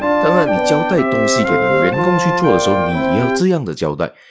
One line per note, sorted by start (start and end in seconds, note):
0.00 0.49 D4
0.00 0.47 F4
0.00 0.98 D5
0.00 0.47 A5
0.47 0.95 D4
0.47 0.95 G5
0.54 0.97 B3
0.95 1.46 C4
0.95 1.43 G4
0.95 2.44 C5
0.95 1.44 E5
1.43 1.68 A3
1.43 1.92 C4
1.43 1.92 F5
1.68 1.92 G3
1.92 2.45 F3
1.92 2.91 F4
1.92 2.41 A5
2.43 2.94 A#3
2.43 2.93 D5
2.43 3.41 G5
2.91 3.41 C4
2.91 3.40 E4
2.91 3.17 C5
3.18 3.41 G4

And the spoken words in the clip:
当然，你交代东西给你员工去做的时候，你也要这样的交代。